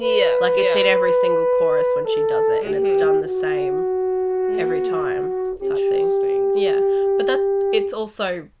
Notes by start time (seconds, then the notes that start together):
0.00 B4
2.05 A4
2.66 G4
3.23 F#4
5.60 G4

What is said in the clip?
yeah, Like it's yeah. in every single chorus when she does it and it's mm-hmm. done the same every mm. time type thing. Interesting. Yeah. But that it's also,